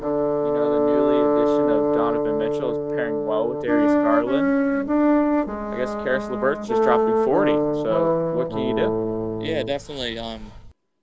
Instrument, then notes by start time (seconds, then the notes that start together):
bassoon
0.00 D3
3.66 D4
4.25 C#4
4.86 D4
5.46 G#3
6.67 A3
7.29 D3
7.88 E3
8.48 A2